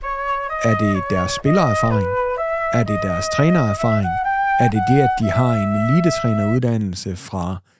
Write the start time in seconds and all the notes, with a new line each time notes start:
0.02 C#5
0.49 D#5
0.94 C#5
1.44 D#5
1.90 B4
2.37 E5
2.85 D#5
3.77 E5
4.02 F#5
4.24 G5
4.73 F#5
5.21 E5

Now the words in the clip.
Er det deres spillererfaring? Er det deres trænererfaring? Er det det, at de har en elitetræneruddannelse fra